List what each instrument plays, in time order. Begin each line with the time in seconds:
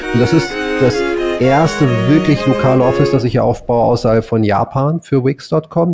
0.00 cello D#4, viola F#4, violin A#4 F#5
0.23 cello C#4, viola F4
0.48 cello C4, viola D#4, violin G#4
0.92 cello C#4, viola F4, violin F5
1.17 cello C4, violin D#5
1.39 cello A#3, viola A#4, violin C#5 F5
1.64 cello G#3, violin F#5
1.86 cello F#3, violin D#5
2.34 cello G#3, viola G#4, violin C5
2.58 viola F#4
2.80 cello C#3, viola F4, violin G#4 C#5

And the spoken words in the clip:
Und das ist das erste wirklich lokale Office, das ich hier aufbaue, außerhalb von Japan für Wix.com.